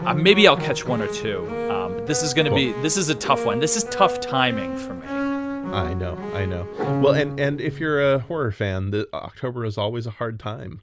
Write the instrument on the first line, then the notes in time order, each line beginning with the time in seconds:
double bass
0.00 F3
0.29 F#3
0.57 D#3
0.88 G#3
1.47 A#3
2.07 B3
2.37 A#3
2.64 G#3
3.26 A#3
3.85 B3
4.44 C4
5.04 C#4
5.64 F#3
6.20 G#3
6.83 C#3